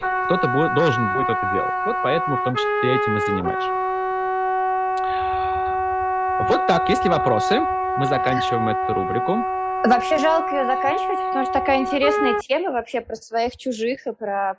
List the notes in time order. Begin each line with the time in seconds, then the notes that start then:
0.02 F#4
2.54 G#4
3.43 F#4
12.02 G#4